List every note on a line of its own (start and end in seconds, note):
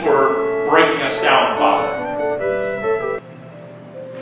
0.00 1.56 A3
0.00 1.15 C#4
0.00 1.13 A4
0.00 1.55 E5
1.14 1.97 A4
1.14 1.55 C#5
1.55 1.76 D4
1.55 2.79 D5
1.55 2.05 F#5
1.79 1.96 C#4
1.96 2.16 B3
1.96 2.38 D4
2.05 2.15 G5
2.18 2.39 A3
2.18 2.38 F#5
2.39 2.81 G3
2.39 2.80 B4
2.39 3.18 E5
2.80 3.18 A3
2.80 3.00 A4
2.80 2.99 C#5
2.99 3.18 G4
2.99 3.18 B4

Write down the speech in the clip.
for breaking us down, Father.